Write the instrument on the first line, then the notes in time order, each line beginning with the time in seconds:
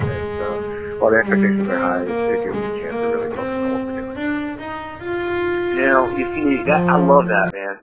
double bass
0.00 G#3
1.25 G3
1.66 C4
2.06 A#3
2.52 G#3
2.90 A#3
3.36 C4
4.16 D4
4.58 D#4
4.99 F4
6.66 F3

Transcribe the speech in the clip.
And so, while the expectations are high, it, it gives us a chance to really focus on what we're doing. Now, you see, that I love that, man.